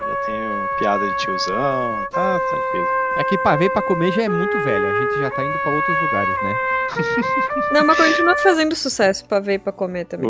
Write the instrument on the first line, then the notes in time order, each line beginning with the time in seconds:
trumpet
0.00 C#5
2.12 C5
4.26 G#4
5.30 C#5
6.37 C5
6.95 A#4
7.21 C5
7.49 D5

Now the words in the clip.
Já tenho piada de tiozão, tá tranquilo. É que pra ver pra comer já é muito velho. A gente já tá indo pra outros lugares, né? Não, mas continua fazendo sucesso pra ver e pra comer também.